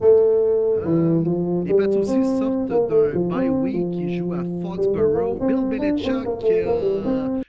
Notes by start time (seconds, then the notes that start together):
0.00 A3
0.84 E3
1.25 F3
1.68 G3
2.07 C4
2.70 A#3
2.89 A3
3.14 F3
3.33 C4
3.72 F3
4.76 G3
4.97 A3
5.14 A#3
5.40 C4
5.78 D4
6.03 C4
6.25 A#3
6.41 A3
6.65 A#3
6.81 G3
7.04 C4